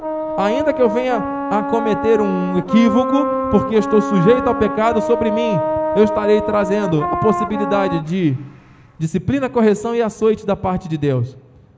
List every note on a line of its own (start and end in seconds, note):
0.00 1.07 D#4
1.07 2.65 C#4
2.65 3.73 C4
3.76 4.81 C#4
4.81 6.95 D#4
6.99 7.50 F4
7.50 8.04 C#4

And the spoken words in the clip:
ainda que eu venha a cometer um equívoco, porque estou sujeito ao pecado sobre mim, eu estarei trazendo a possibilidade de disciplina, correção e açoite da parte de Deus.